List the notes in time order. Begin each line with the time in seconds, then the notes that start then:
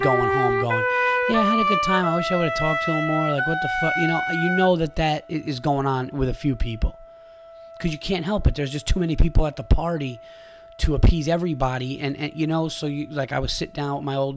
0.00 G4
0.69 B4
1.33 D5
2.02 E5
3.36 F#5
4.71 E5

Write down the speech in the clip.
going home, going, "Yeah, I had a good time. I wish I would have talked to him more." Like, what the fuck? You know, you know that that is going on with a few people, because you can't help it. There's just too many people at the party to appease everybody, and, and you know, so you like I would sit down with my old